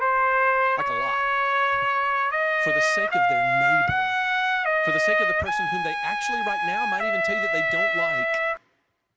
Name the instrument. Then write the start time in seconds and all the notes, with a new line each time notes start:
trumpet
0.00 C5
0.77 C#5
2.31 D#5
3.11 F5
3.87 F#5
4.65 D#5
5.45 G#5
6.99 E5